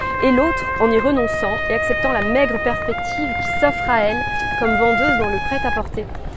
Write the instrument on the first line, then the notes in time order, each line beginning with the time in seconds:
trumpet
0.00 C5
1.15 D#5
2.90 F5
4.08 G#5
4.64 F5
5.21 G#5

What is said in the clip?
et l'autre en y renonçant et acceptant la maigre perspective qui s'offre à elle comme vendeuse dans le prêt-à-porter.